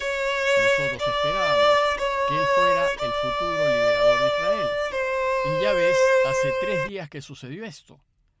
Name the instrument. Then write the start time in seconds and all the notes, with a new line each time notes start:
violin
0.00 C#5
0.99 D5
1.98 C#5
2.98 D5
4.91 C5